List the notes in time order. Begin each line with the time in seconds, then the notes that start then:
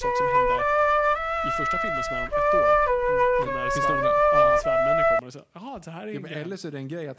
0.01 B4
0.57 D5
1.14 E5
2.31 D5
2.86 B4
3.45 C#5
4.02 D5
4.63 E5